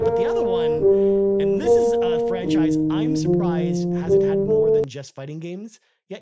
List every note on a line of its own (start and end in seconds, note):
0.00 0.80 A#3
0.80 1.61 G3
1.63 2.43 A#3
2.43 3.24 D#3
3.24 4.05 F3
4.08 4.46 G3
4.46 4.84 A3